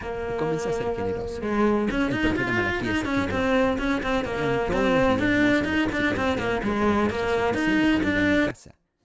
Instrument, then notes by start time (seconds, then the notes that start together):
cello
0.01 A#3
1.41 G#3
1.90 C#4
2.11 D#4
2.35 F4
2.83 D#4
3.05 C#4
3.30 C4
3.78 C#4
4.02 C4
4.24 A#3
4.72 C4
5.18 D4
5.64 D#4
5.92 D4
6.16 C4
6.38 A#3
6.63 G#3
7.10 A#3
7.54 D#4
8.03 D4